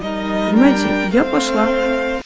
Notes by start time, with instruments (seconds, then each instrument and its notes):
0.00 cello G3, viola D#4, violin A#4 D#5
0.54 viola D4, violin G5
1.08 cello A3, viola C4, violin C5 F5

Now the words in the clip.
Понимаете, я пошла.